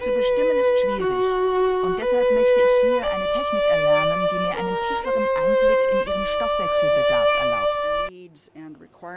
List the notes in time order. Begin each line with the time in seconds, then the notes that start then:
0.00 B4
0.99 F#4
2.01 B4
3.02 D5
4.54 A#4
5.04 C5
6.06 D5